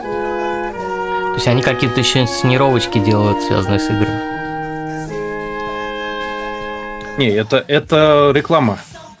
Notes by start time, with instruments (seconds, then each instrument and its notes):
0.00 tuba G#3, horn F4, oboe B4, flute G#5
0.72 tuba F#3, horn F#4, oboe A#4, flute A#5
1.44 tuba B3, oboe D#5, flute G#5
2.18 tuba C#4, horn F4, oboe C#5
2.54 oboe B4
2.88 tuba D4, oboe A#4, flute A#5
3.63 horn D#4, tuba D#4, flute G5
4.33 tuba D#3
5.07 tuba G#3, oboe C5, flute G#5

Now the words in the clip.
ハマり返り То есть они какие-то еще инсценировочки делают, связанные с играми. Не, это, это реклама.